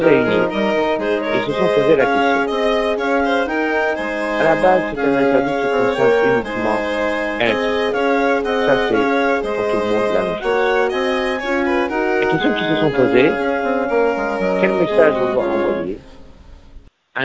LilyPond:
<<
  \new Staff \with { instrumentName = "clarinet" } { \time 4/4 \tempo 4 = 121 ais'4 dis''4 c''8 cis''8 dis''4 | f''4 dis''4 f''4 g''4 | gis''2 f''2 | g''4 gis''2. |
f''4 fis''4 f''4 dis''4~ | dis''4 fis''4 gis''2 | fis''2 f''2~ | f''4 dis''2 cis''4 | }
  \new Staff \with { instrumentName = "violin" } { \time 4/4 g'8 gis'8 ais'4 gis'8 ais'8 c''4 | cis''4 dis''4 cis''8 c''8 ais'4 | c''2 gis'4 cis''4~ | cis''4 c''2 dis''4 |
cis''4 dis''4 cis''4 c''4~ | c''4 cis''4 dis''4 cis''8 b'8 | ais'4 gis'2. | ais'2 gis'8 fis'8 f'4 | }
  \new Staff \with { instrumentName = "horn" } { \time 4/4 dis'2. gis'4~ | gis'2. dis'4~ | dis'2 cis'4 gis'4 | ais'4 dis'2 gis'4~ |
gis'1~ | gis'4 fis'2 f'4 | fis'4 dis'4 cis'2~ | cis'2 c'4 gis4 | }
  \new Staff \with { instrumentName = "bassoon" } { \time 4/4 dis8 f8 g8 dis8 gis2 | cis'4 c'4 cis'4 dis'4 | gis2 cis'4. c'8 | ais4 gis2 c'4 |
cis'4 c'4 cis'4 gis4~ | gis4 ais4 c'4 cis'4 | dis'4 gis4 cis4 cis'8 c'8 | ais8 gis8 fis4 gis4 cis4 | }
>>